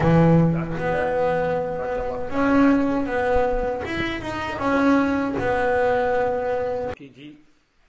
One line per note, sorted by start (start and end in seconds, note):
0.00 0.77 E3
0.77 2.30 B3
2.30 3.06 C#4
3.06 3.83 B3
3.85 4.21 E4
4.21 4.58 D#4
4.58 5.35 C#4
5.38 6.92 B3